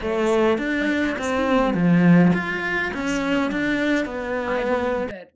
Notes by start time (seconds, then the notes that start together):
0.01 A3
0.58 D4
1.18 C4
1.73 F3
2.33 F4
2.93 C#4
3.51 D4
4.05 B3